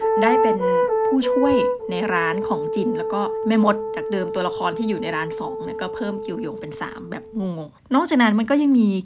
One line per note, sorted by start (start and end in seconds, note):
0.00 0.59 A4
0.59 0.88 B4
0.88 1.18 A4
1.22 1.79 B4
1.79 7.49 A4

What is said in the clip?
ได้เป็นผู้ช่วย ในร้านของจิน แล้วก็แม่มดจากเดิมตัวละครที่อยู่ในร้าน2เนี่ยก็เพิ่มกิวยงเป็น 3 แบบงงๆนอกจากนั้นมันก็ยังมี